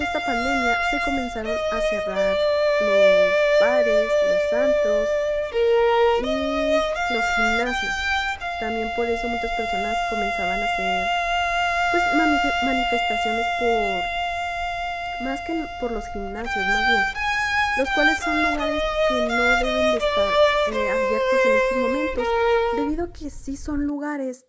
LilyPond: \new Staff \with { instrumentName = "violin" } { \time 4/4 \tempo 4 = 84 f''2 dis''4 d''4~ | d''2.~ d''8. ais'16~ | ais'8. dis''4 f''4 g''4 f''16~ | f''1~ |
f''1~ | f''2. g''4 | gis''4 g''8 f''8 dis''4 f''8 dis''8 | d''4 c''2 ais'4 | }